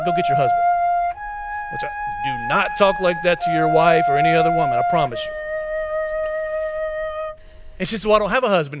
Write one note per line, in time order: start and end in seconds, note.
0.00 1.13 F5
1.14 3.39 G#5
3.39 5.09 F5
5.10 7.36 D#5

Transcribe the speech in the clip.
Go get your husband. Which I do not talk like that to your wife or any other woman, I promise you. And she said, Well, I don't have a husband.